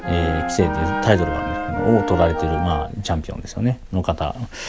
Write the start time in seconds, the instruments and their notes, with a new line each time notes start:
0.00 bassoon F3, clarinet C4, oboe G#4, flute F5
0.57 bassoon G3, clarinet D#4, oboe A#4, flute G5
1.16 bassoon G#3, oboe C5, flute F5
1.72 bassoon A#3, clarinet D4, oboe A#4
2.31 bassoon D#3, clarinet A#3, flute G5